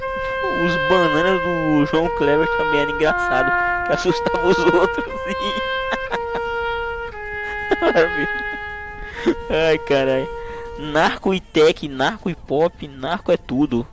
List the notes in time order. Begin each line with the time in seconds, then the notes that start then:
0.00 C5
2.02 A#4
3.03 F4
4.07 A#4
5.08 C5
6.09 A#4
7.11 G#4
9.14 A#4